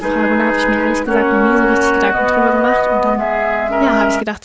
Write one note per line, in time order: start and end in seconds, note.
0.00 1.07 G#3
0.00 1.05 D#4
0.00 1.05 G#4
0.00 1.06 B4
1.05 2.13 A#3
1.05 2.11 C#4
1.05 3.16 F#4
1.05 2.12 C#5
2.12 3.68 B3
2.12 3.16 B3
2.12 3.17 D#5
3.16 4.21 G#3
3.16 3.70 G#4
3.16 4.23 E5
3.68 4.21 C#4
3.68 4.23 A#4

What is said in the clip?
Frage. Und da habe ich mir ehrlich gesagt noch nie so richtig Gedanken drüber gemacht. Und dann, ja, habe ich gedacht,